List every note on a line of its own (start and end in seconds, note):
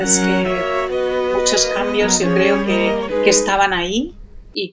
0.00 0.44 F#3
0.00 0.44 C#4
0.00 0.46 A#4
0.00 0.44 F#5
0.44 0.89 A#3
0.44 1.77 F#4
0.44 0.89 C#5
0.44 0.89 E5
0.89 1.55 B3
0.89 1.98 B4
0.89 2.22 D#5
1.56 1.74 A#3
1.74 1.96 G#3
1.74 2.21 B3
1.98 2.19 F#3
1.98 2.20 A#4
2.19 2.41 F3
2.19 2.65 C#4
2.19 2.67 G#4
2.19 2.66 C#5
2.42 3.08 G3
2.65 3.09 A#3
2.65 3.09 A#4
2.65 2.99 D#5
3.01 3.08 C#5
3.08 3.55 G#3
3.08 3.53 D#4
3.08 3.53 G#4
3.08 3.52 B4